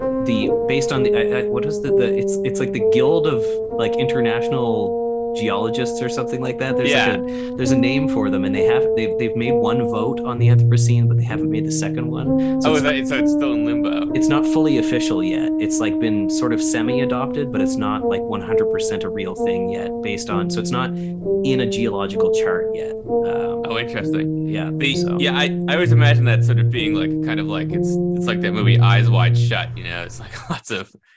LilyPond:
\new Staff \with { instrumentName = "tuba" } { \time 4/4 \tempo 4 = 65 c'8 ais8 gis4 g4 a4 | ais2.~ ais16 b8.~ | b16 c'4 a4 ais4 ais,8.~ | ais,16 dis4 c'4 d'4 dis'8.~ |
dis'2~ dis'16 b8. c'8 ais8 | a4 ais4 f4 g4 | a4 ais4 dis4 f4 | ais,4 dis4 f4 ais,4 | }